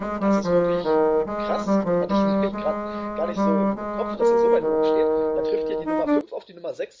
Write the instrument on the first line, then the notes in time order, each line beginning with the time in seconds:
bassoon
0.00 G#3
0.20 G3
0.43 F3
0.83 D#3
1.26 G#3
1.65 G3
1.84 F3
2.08 G3
2.52 G#3
3.35 G3
3.75 G#3
4.18 A#3
4.59 D#3
5.84 D#4
6.05 D4